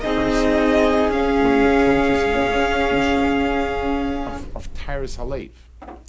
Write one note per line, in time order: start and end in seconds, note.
0.00 1.08 C4
0.00 1.11 D#4
0.00 4.38 G#4
0.00 1.09 D#5
1.08 4.36 C#4
1.08 4.39 F5
1.15 4.42 C#4